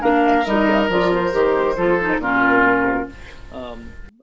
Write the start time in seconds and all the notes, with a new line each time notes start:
0.00 A#3 D4 A#4 F5
0.45 G3 D#4 D#5
0.88 F3 F4 D5
1.15 C5
1.31 D#3 G4
1.76 F3 F4 A4
2.00 D#4
2.18 A#2 C#4 F4 A#4